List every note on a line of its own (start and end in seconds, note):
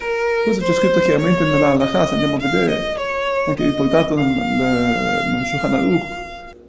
0.00 0.59 A#4
0.60 1.18 C5
1.18 1.77 C#5
1.80 2.39 D#5
2.39 2.67 F5
2.67 2.97 D#5
2.97 3.56 C#5
3.57 4.16 D#5
4.16 6.53 F5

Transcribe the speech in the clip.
Questo c'è scritto chiaramente nella Halakha, se andiamo a vedere, anche riportato nel, nel Shulchan Aruch,